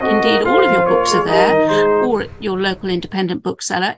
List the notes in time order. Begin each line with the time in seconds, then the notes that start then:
0.00 C4 F#4 A4 D#5
0.22 A#3 A#4
0.44 A3 F4 C5 F5
0.66 F3
0.85 A#3 C#5
1.09 G#3 A#4
1.16 G#4
1.26 G3 D#4 A#4 D#5
1.49 D#3
1.68 G#3 G#4 C5